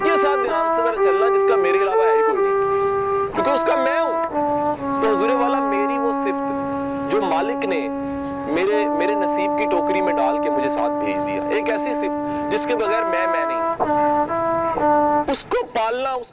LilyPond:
\new Staff \with { instrumentName = "trombone" } { \time 4/4 \tempo 4 = 126 g'4 e'4 g'2 | a'4 g'2 e'4~ | e'4 d'4 cis'2~ | cis'1~ |
cis'2~ cis'16 d'4.~ d'16~ | d'1~ | d'2. e'4~ | e'4 d'4 e'4 d'4 | }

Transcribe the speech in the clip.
کے ساتھ دھیان سے ذرا چلنا، جس کا میرے علاوہ ہے ہی کوئی نہیں۔ کیونکہ اس کا میں ہوں۔ تو حضور والا، میری وہ صفت جو مالک نے میرے میرے نصیب کی ٹوکری میں ڈال کے مجھے ساتھ بھیج دیا۔ ایک ایسی صفت جس کے بغیر میں میں نہیں ہوں۔ اس کو پالنا، اس